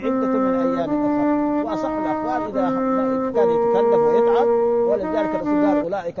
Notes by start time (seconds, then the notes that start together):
0.00 C4
0.84 D4
1.66 D#4
2.52 C4
3.32 A#3
5.01 D#4
5.43 D4